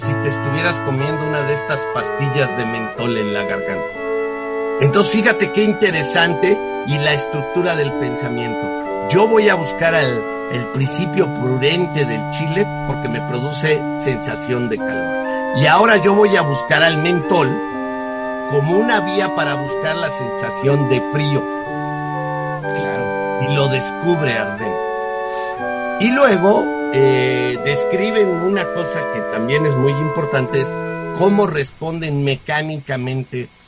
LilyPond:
<<
  \new Staff \with { instrumentName = "trumpet" } { \time 4/4 \tempo 4 = 61 a'4 cis''4 dis''4 e''4~ | e''4 fis''4 g''2 | fis''4 e''2 fis''4~ | fis''2. g''8 a''8 |
ais''4 g''8 a''2 ais''8~ | ais''4 a''2 g''4~ | g''4 a''4 g''4 fis''4 | e''4 d''4 c''4 b'4 | }
  \new Staff \with { instrumentName = "horn" } { \time 4/4 e'4 a'2 b'4 | a'2 g'4 a'4~ | a'4 b'4 a'2~ | a'2. c''4 |
d''4 ais'4 dis''4 d''4~ | d''2~ d''8 c''8 b'4 | d''4 cis''4 d''8 e''8 a'4 | b'2~ b'8 a'4 gis'8 | }
  \new Staff \with { instrumentName = "trombone" } { \time 4/4 cis'4 e'4 fis'4 e'4 | cis'2 d'4 e'4~ | e'8 d'4. cis'4 d'4~ | d'2. dis'4 |
f'4 g'2 fis'4 | g'2 fis'4 d'4~ | d'8 e'8 fis'4. e'8 d'4 | b4 e'2. | }
  \new Staff \with { instrumentName = "tuba" } { \time 4/4 a,4 a4 gis8 fis8 gis4 | a2 b4 cis'4 | d'4 g4 a4 d4~ | d2 d'4 c'4 |
ais4 dis'8 d'8 c'4 d'4 | g4 d'4 d4 g4~ | g4 a4 b8 cis'8 d'4 | gis2 a4 e4 | }
>>